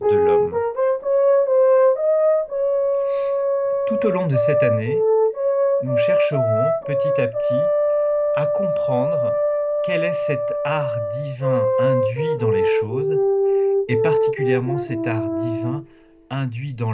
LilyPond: \new Staff \with { instrumentName = "horn" } { \time 4/4 \tempo 4 = 121 gis'4 ais'8 c''8 cis''4 c''4 | dis''4 cis''2.~ | cis''8. d''4 a'4 cis''4 d''16~ | d''8. e''4 cis''4 d''4~ d''16~ |
d''1~ | d''2. c''4~ | c''8 ais'8 a'4 g'2 | a'4 g'8 f'8 e'2 | }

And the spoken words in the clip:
de l'homme. Tout au long de cette année, nous chercherons petit à petit à comprendre quel est cet art divin induit dans les choses, et particulièrement cet art divin induit dans